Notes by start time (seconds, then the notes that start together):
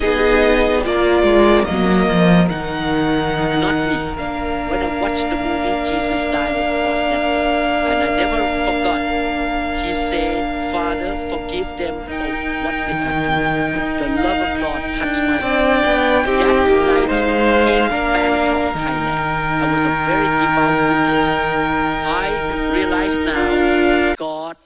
0.00 B3 D#4 G#4 D#5
0.83 A#3 F4 A#4 D5
1.22 G#3
1.65 F#3 A#3 D#5
2.08 F3
2.49 D#3 D#4 F#5
4.17 A#3 D4 F5
12.07 D#4 G5
12.91 D#3
13.76 D#4
14.16 F5
14.59 G5
15.02 D4
15.40 C4 D4 D5
15.85 B3
16.24 C4 D#4 G4
16.68 A#3
17.06 G#3 C5 F5
17.90 A#3 D4 A#4
18.74 D#3 D#4 G5
22.51 D#4
23.32 D4 F4 F5